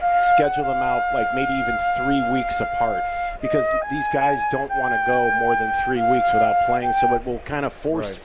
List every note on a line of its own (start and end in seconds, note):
0.00 0.42 F5
0.42 0.62 F#5
0.62 3.38 F5
3.40 3.81 D#5
3.81 4.66 G#5
4.68 5.95 G5
5.95 6.80 F5
6.80 7.23 G5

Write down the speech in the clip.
schedule them out like maybe even three weeks apart because these guys don't want to go more than three weeks without playing. So it will kind of force Right.